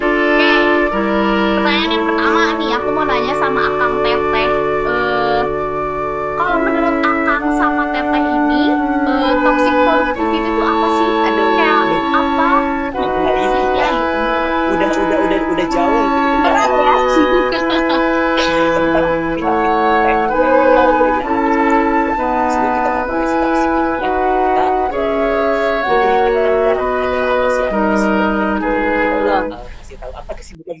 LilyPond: <<
  \new Staff \with { instrumentName = "flute" } { \time 4/4 \tempo 4 = 65 d''2 cis''4 d''4~ | d''2. e''4 | fis''2 gis''4 a''4~ | a''2 fis''4 gis''4~ |
gis''4 a''4. gis''4.~ | gis''4 fis''4 gis''4 a''4~ | a''4 gis''4 fis''4 e''4 | fis''8 e''8 dis''2 b'4 | }
  \new Staff \with { instrumentName = "oboe" } { \time 4/4 a'4 ais'4 a'2~ | a'1~ | a'2 b'4 cis''4~ | cis''2 b'2~ |
b'4 cis''4 dis''4 b'4~ | b'4 cis''4 b'4 a'4 | b'2. cis''4~ | cis''4 b'4 ais'4 gis'4 | }
  \new Staff \with { instrumentName = "clarinet" } { \time 4/4 f'4 e'2 fis'4~ | fis'2. e'4 | d'2. e'4~ | e'2 fis'4 e'4~ |
e'2 fis'4 e'4~ | e'2 dis'4 e'4 | b4 e'4 fis'4 gis'4 | fis'2 dis'2 | }
  \new Staff \with { instrumentName = "bassoon" } { \time 4/4 d'4 g4 a4 d4~ | d2. cis'4 | d'4. cis'8 b4 a4~ | a4 cis'4 dis'4 e'4 |
dis'4 cis'4 b4 e'4 | e4 a4 b4 cis'4 | dis'4 e'4 dis'4 cis'4 | ais4 b4 g4 gis4 | }
>>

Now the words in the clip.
Oke. Pertanyaan yang pertama nih, aku mau nanya sama Akang Teteh. Eh, kalau menurut Akang sama Teteh ini, eh, toxic productivity itu apa sih? Aduh. Kayak Aduh. apa Udah ini definisinya ya. gitu menurut Udah, udah, udah, udah jauh. Udah Berat ya. tapi tapi tapi tapi tapi teh teh aja sama teh juga sebelum kita ngomongin si toxic ini ya kita eh ini Hmm. deh kita kan ada ada apa sih artinya si produktif itu kita udah eh, ngasih tahu apa kesibukan